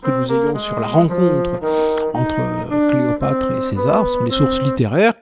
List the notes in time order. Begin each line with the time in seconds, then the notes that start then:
0.03 C4
0.28 A#3
0.53 G#3
1.08 F3
1.60 D#3
2.13 D#4
2.69 D4
3.20 C4
3.75 B3
4.29 C4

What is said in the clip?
que nous ayons sur la rencontre entre Cléopâtre et César sont des sources littéraires